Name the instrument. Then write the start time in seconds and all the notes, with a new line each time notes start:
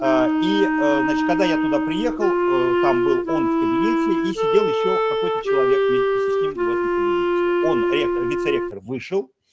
clarinet
0.00 D#4
2.18 F4
3.24 E4
4.34 A4
5.44 G4
6.55 F4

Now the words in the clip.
И, значит, когда я туда приехал, там был он в кабинете и сидел еще какой-то человек вместе с ним в этом кабинете. Он, вице-ректор, вышел